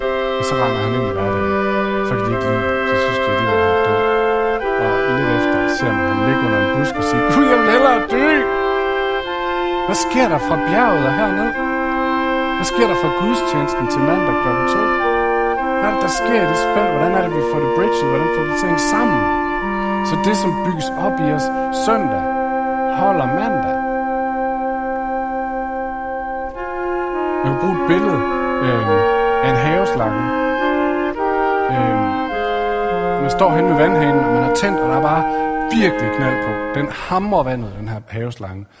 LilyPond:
<<
  \new Staff \with { instrumentName = "flute" } { \time 4/4 \tempo 4 = 52 e''4 d''4 e''4 f''4 | g''2 f''4 g''4 | a''4 g''2 a''4~ | a''4 g''4 f''4 ais''4 |
a''4 ais''4 g''2~ | g''2. gis''4~ | gis''4 g''4 gis''4 g''4 | f''2 g''4 c''4 | }
  \new Staff \with { instrumentName = "oboe" } { \time 4/4 c''4 b'4 c''2 | b'4 c''4 d''4 c''4~ | c''4 b'4 c''2 | d''4. c''4. d''4~ |
d''2 c''2~ | c''1 | cis''2 c''4 ais'8 c''8~ | c''4 ais'2 gis'4 | }
  \new Staff \with { instrumentName = "clarinet" } { \time 4/4 g'2. a'4 | g'8 f'8 e'4 a'4 g'4 | f'8 e'8 d'4 e'4 f'4~ | f'4. e'8 f'2~ |
f'2 e'2~ | e'2. f'4~ | f'4 ais'4 dis'8 f'8 g'8 dis'8 | gis'4 d'4 dis'2 | }
  \new Staff \with { instrumentName = "bassoon" } { \time 4/4 c'4 g4 c'4 a4 | e'8 d'8 c'4 d'4 e'4 | f'4 g'4 c'4 f'8 e'8 | d'8 c'8 ais8 c'8 a4 ais4 |
d'4 g4 c'2~ | c'2. f'8 dis'8 | cis'8 c'8 ais4 c'8 d'8 dis'8 c'8 | gis8 f8 ais4 dis4 gis4 | }
>>